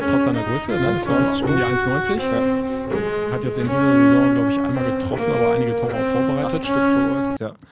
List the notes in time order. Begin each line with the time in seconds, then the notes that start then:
0.00 C#4
0.33 D#4
0.69 F4
1.05 C#4
1.47 F#4
2.17 C4
2.93 G#3
3.66 C#4
4.74 C4
5.17 A#3
5.91 C4
6.63 C#4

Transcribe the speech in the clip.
trotz seiner Größe. Ne? Ist um die 1,90. Ja. Hat jetzt in dieser Saison, glaube ich, einmal getroffen, aber einige Tore auch vorbereitet. Acht Stück vorbereitet, ja.